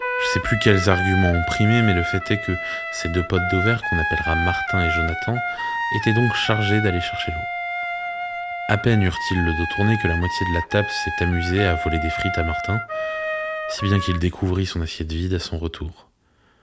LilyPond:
\new Staff \with { instrumentName = "trumpet" } { \time 4/4 \tempo 4 = 135 b'4 e''4 g''4 f''4~ | f''4 e''2~ e''8 f''8~ | f''8 gis''4 g''4 f''4 fis''8 | f''8 ais''4 gis''4 fis''4 f''8~ |
f''1 | fis''8 ais''8 gis''2 ais''4 | gis''4. fis''8 f''2~ | f''4 dis''2 cis''4 | }